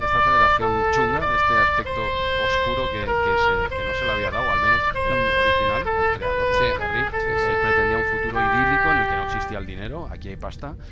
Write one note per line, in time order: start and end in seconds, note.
0.00 0.60 D5
0.60 1.20 A4
1.20 1.82 D5
1.85 3.06 C5
3.06 3.68 A#4
3.70 4.31 C5
4.31 4.93 D5
4.94 5.85 C5
5.85 6.16 A4
6.21 6.79 B4
6.79 7.10 G#4
7.12 8.33 A4
8.33 9.57 G4